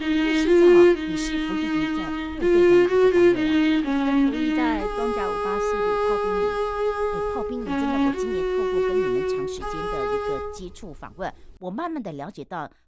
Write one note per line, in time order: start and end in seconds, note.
0.00 0.47 D#4
0.47 0.94 F4
0.94 2.38 D#4
2.41 2.88 F4
2.88 3.11 F#4
3.11 3.34 F4
3.34 3.82 D#4
3.83 4.31 C#4
4.32 4.79 D#4
4.79 7.66 G#4
7.66 8.13 C#4
8.13 9.57 F#4
9.61 10.57 G#4